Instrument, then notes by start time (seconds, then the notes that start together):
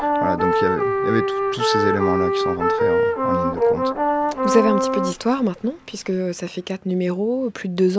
trombone
0.00 D4
0.38 A4
0.77 G4
1.59 A4
1.98 G4
2.60 A4
2.78 A#4
3.16 C4
3.58 A#3
3.75 C4
3.96 D4
4.35 C4